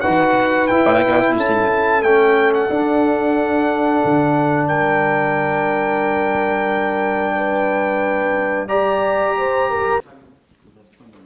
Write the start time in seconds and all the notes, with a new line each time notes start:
0.00 D#4 F#4 B4 F#5
0.67 E4 G5
1.36 C#4 A4 A5
2.02 A3 C#4 G5
2.53 F#5
2.69 D4
4.04 D3
4.67 G3 A#4 G5
7.35 B4
8.68 G4 D5 A#5
9.37 C5
9.70 A#4